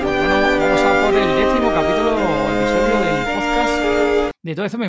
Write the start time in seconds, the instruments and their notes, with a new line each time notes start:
0.00 cello B3, viola D4, violin G4
0.06 violin G5
0.59 violin F5
1.11 cello C4, viola D#4, violin D#5
1.62 cello A#3
2.16 cello G#3, violin C5 F5
3.24 cello A#3, viola D4, violin A#4
3.81 violin G#4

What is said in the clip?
Pues bueno, vamos a por el décimo capítulo episodio del podcast de Todo de Zombie.